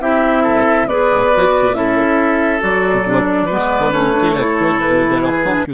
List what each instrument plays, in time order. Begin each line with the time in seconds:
0.00 bassoon C4, clarinet E4, oboe G4, flute E5
0.42 oboe A4
0.87 bassoon B3, clarinet G#4, oboe B4, flute D5
1.34 clarinet F#4
1.72 bassoon C#4, clarinet E4, oboe A4, flute E5
2.60 bassoon F#3, clarinet F#4, flute D5
3.05 clarinet D4
3.45 bassoon G#3, clarinet B3, oboe B4
3.91 bassoon A3, clarinet C#4, flute C#5
4.12 clarinet D4
4.33 clarinet E4, oboe A4
4.78 bassoon E3, flute B4
5.23 oboe G#4
5.44 clarinet D4